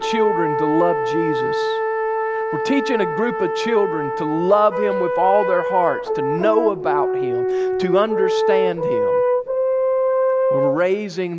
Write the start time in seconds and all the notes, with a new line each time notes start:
0.00 A4
4.70 B4
6.06 A4
6.39 E4
6.73 F#4
8.06 A4
8.76 B4
9.46 C5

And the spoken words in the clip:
children to love Jesus. We're teaching a group of children to love Him with all their hearts, to know about Him, to understand Him. We're raising